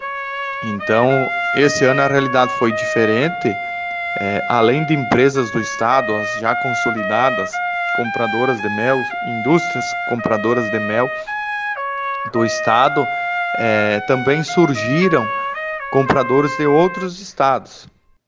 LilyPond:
\new Staff \with { instrumentName = "trumpet" } { \time 4/4 \tempo 4 = 112 cis''4. dis''8 f''4 dis''4 | cis''4 dis''4 f''2~ | f''2 cis''4 dis''4 | f''4 dis''4 f''4 g''4 |
gis''4 f''2 dis''4~ | dis''4 gis''4 cis''4 dis''4 | f''2 fis''4 f''8 dis''8 | cis''4 dis''8 cis''8 c''2 | }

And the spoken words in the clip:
Então, esse ano a realidade foi diferente. É, além de empresas do Estado, as já consolidadas, compradoras de mel, indústrias compradoras de mel do Estado, é, também surgiram compradores de outros estados.